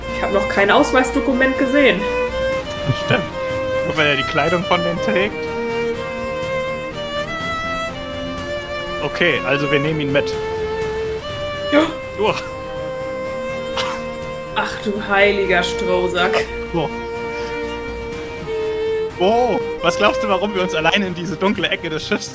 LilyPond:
\new Staff \with { instrumentName = "violin" } { \time 4/4 \tempo 4 = 91 c''4 ais'4 c''4 b'8 c''8 | d''4 c''4 e''4 d''8 c''8 | ais'4 c''4. d''8 e''4 | d''2 cis''4 a'4~ |
a'4 d''4 c''2~ | c''2. ais'4~ | ais'8 a'8 ais'2. | a'4 ais'4 c''4 ais'4 | }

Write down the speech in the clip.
ich habe noch kein Ausweisdokument gesehen. Stimmt. Nur weil er die Kleidung von denen trägt. Okay, also wir nehmen ihn mit. Ja. Oh, Ach du heiliger Strohsack. oh. oh, was glaubst du, warum wir uns alleine in diese dunkle Ecke des Schiffs